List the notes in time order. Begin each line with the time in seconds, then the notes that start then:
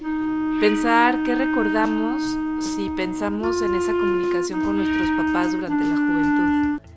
0.00 D#4
3.40 F4
4.49 D#4
5.67 D4